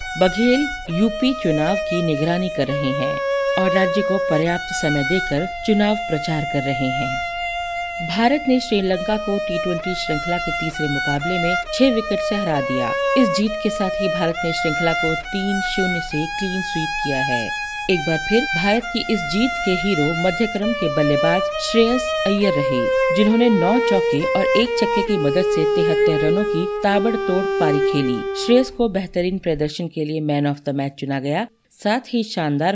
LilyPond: \new Staff \with { instrumentName = "violin" } { \time 4/4 \tempo 4 = 67 fis''4 dis''2 cis''4~ | cis''4 fis''4 f''2~ | f''2 dis''4 f''4 | fis''8 f''8 dis''4 cis''4 dis''4 |
f''4 fis''4 gis''2 | g''4 f''2 d''4 | dis''4 c''4 ais'4 c''8 ais'8 | gis'2 g'2 | }